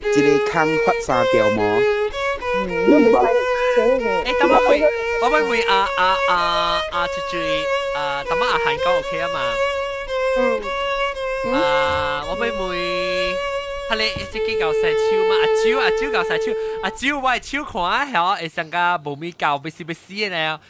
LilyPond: \new Staff \with { instrumentName = "violin" } { \time 4/4 \tempo 4 = 113 gis'4 ais'4 c''4 gis'4 | cis''8 b'8 ais'4 b'4. ais'8 | b'4 ais'2 cis''4 | dis''4 cis''2~ cis''8 b'8 |
ais'8 c''8 cis''2 c''4 | cis''4 c''2 cis''4~ | cis''2. a'4~ | a'1 | }